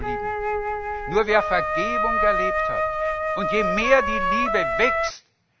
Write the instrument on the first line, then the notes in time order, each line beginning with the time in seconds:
flute
0.01 G#4
1.27 D#5
3.82 C#5
4.45 E5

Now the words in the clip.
lieben. Nur wer Vergebung erlebt hat und je mehr die Liebe wächst,